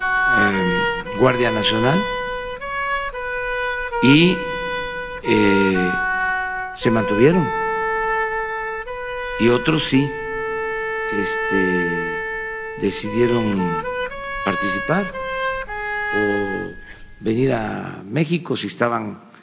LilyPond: \new Staff \with { instrumentName = "oboe" } { \time 4/4 \tempo 4 = 115 fis'4 ais'4 b'2~ | b'4 cis''4 b'4. ais'8 | b'2 ais'4 fis'4~ | fis'4 b'4 a'2~ |
a'4 b'2 a'4~ | a'1~ | a'4 b'4 a'8 b'8 cis''4~ | cis''4 c''4 gis'2 | }